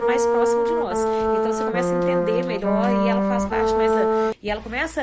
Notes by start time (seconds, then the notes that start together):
0.00 A#3
0.89 A3
1.72 F3
2.63 G3
3.49 A3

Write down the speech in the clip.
é mais próxima de nós. Então você começa a entender melhor e ela faz parte mais da. E ela começa.